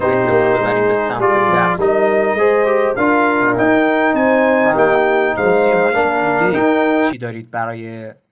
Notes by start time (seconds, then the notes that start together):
0.00 C4 D#4 G4 C5
0.30 A#3
0.59 G#3 G#4
1.17 G3 F4 D5
1.47 F3
1.77 G3 D#4 A#4 D#5
2.33 G#3 G#4 C5
2.65 G4
2.95 D4 F4 A#4 F5
3.57 D#4 G5
4.13 C4 C5 G#5
4.73 A#3 G4 G5
5.36 G#3 C5 F5
5.93 A#3 D4 A#4
6.53 D#4 G5